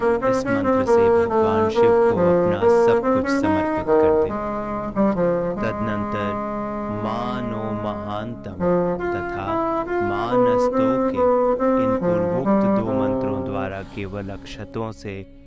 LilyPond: \new Staff \with { instrumentName = "bassoon" } { \time 4/4 \tempo 4 = 140 ais8 c'8 cis'8 c'8 ais4 a4 | ais4 f4 ais4 c'8 cis'8 | dis'4 dis4 gis4. g8 | f4 gis2.~ |
gis1 | f4 f'4 e'4 f'4 | b4 c'4 b4 c'4 | f4 g4 c2 | }